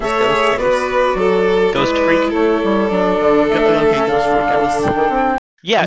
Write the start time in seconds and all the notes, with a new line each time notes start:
0.00 A3 A4 C#5 E5
0.28 G#4
0.57 B3 F#4 B4 D5
1.14 F#3 A4
1.73 G#3 E4 B4
2.30 A3 A4 C#5
2.63 G3
2.88 F#3 D4 D5
3.20 D3
3.49 A3 E5
3.93 C#4
4.07 D3 D4 F5
4.82 G5
4.95 D#3
5.09 C4